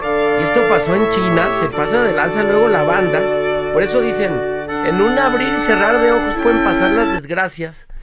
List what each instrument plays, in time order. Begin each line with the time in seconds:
0.00 bassoon D3, viola A4, trumpet D5, violin F5
0.85 bassoon A2, trumpet C#5, violin E5
1.28 viola G4
1.71 bassoon D3, viola F#4, trumpet A4, violin D5
3.83 trumpet F#4
4.67 viola D4, trumpet A4, violin F#5
5.51 bassoon D4
6.33 bassoon C#4, viola E4, violin G5
6.99 violin A5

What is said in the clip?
Y esto pasó en China, se pasa de lanza luego la banda. Por eso dicen, en un abrir y cerrar de ojos pueden pasar las desgracias.